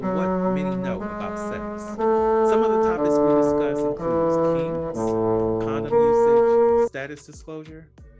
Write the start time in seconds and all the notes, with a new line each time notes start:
0.01 F#3
0.98 G#3
1.97 A3
2.95 D3
3.98 E3
4.93 A2
5.89 A#3